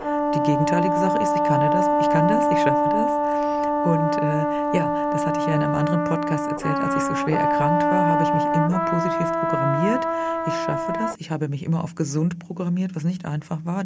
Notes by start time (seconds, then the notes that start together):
0.00 D4
6.61 C#4
7.32 D4
8.71 E4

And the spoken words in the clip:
Die gegenteilige Sache ist, ich kann das, ich kann das, ich schaffe das. Und äh, ja, das hatte ich ja in einem anderen Podcast erzählt, als ich so schwer erkrankt war, habe ich mich immer positiv programmiert. Ich schaffe das. Ich habe mich immer auf gesund programmiert, was nicht einfach war.